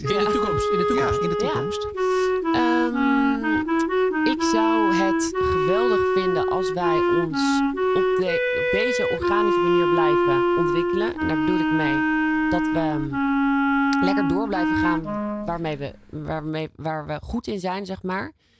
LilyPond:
\new Staff \with { instrumentName = "clarinet" } { \time 4/4 \tempo 4 = 124 gis'1 | fis'4 e'4 cis'4 dis'8 e'8 | fis'8 dis'8 e'2 fis'4~ | fis'2 f'4 cis'4 |
fis'4 b'2 f'4~ | f'2. dis'4~ | dis'2. cis'4~ | cis'2 dis'4 gis4 | }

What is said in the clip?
In de toekomst. In de toekomst. Ja, in de toekomst. Ehm, ik zou het geweldig vinden als wij ons op, de, op deze organische manier blijven ontwikkelen. En daar bedoel ik mee dat we ehm, lekker door blijven gaan waarmee we, waarmee, waar we goed in zijn, zeg maar.